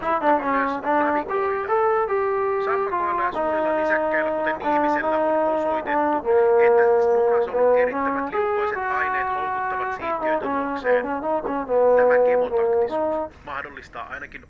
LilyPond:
\new Staff \with { instrumentName = "trombone" } { \time 4/4 \tempo 4 = 144 e'8 d'8 cis'4 d'4 g'4 | a'4 g'2 f'4 | dis'2. d'4 | dis'2 d'4 ais4~ |
ais2 b4 cis'4 | gis'4 fis'2. | e'8 dis'8 cis'4 b8 cis'8 dis'8 cis'8 | b2 ais4 dis'4 | }